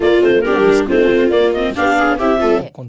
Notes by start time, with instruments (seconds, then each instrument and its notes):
0.00 viola A#3 F4, tuba A#3, clarinet D5
0.20 tuba A3, viola C4, clarinet C5
0.41 tuba G3, viola D4 G4, clarinet A#4
0.86 tuba A3, viola C4 F4, clarinet C5
1.30 tuba A#3, viola A#3, clarinet D5
1.52 viola C4, clarinet D#5
1.75 tuba B3, viola D4 G4, clarinet F5
1.98 viola G#4
2.18 tuba C4, viola E4 G4, clarinet E5
2.38 viola F4 A4